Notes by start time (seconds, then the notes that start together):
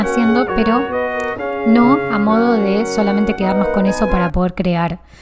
0.00 A#3 C#4 F#4 F#5
0.24 G#3 G#4
0.45 F#3 F#4 A#4 C#5
0.88 B3 B4 D#5
1.13 A#4
1.35 C#4 G#4 F5
1.82 C#3
2.25 F#3 A#4 F#5
3.39 B3 D#4 B4
3.62 A#3
3.85 B3 G#5
4.08 C#4 F4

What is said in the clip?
haciendo, pero no a modo de solamente quedarnos con eso para poder crear,